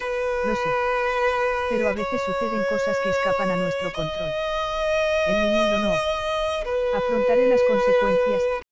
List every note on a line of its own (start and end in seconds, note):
0.00 1.95 B4
1.97 3.93 C#5
3.93 6.64 D#5
6.64 8.61 B4